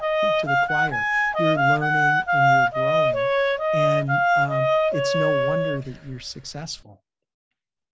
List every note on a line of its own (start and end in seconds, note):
0.00 0.45 D#5
0.45 0.67 F5
0.67 0.90 F#5
0.90 1.33 G#5
1.33 1.56 D#5
1.56 1.78 F5
1.79 2.24 F#5
2.26 2.70 F5
2.71 3.13 D#5
3.13 3.58 C#5
3.58 4.03 D#5
4.07 4.48 F5
4.48 4.92 D#5
4.92 5.81 C#5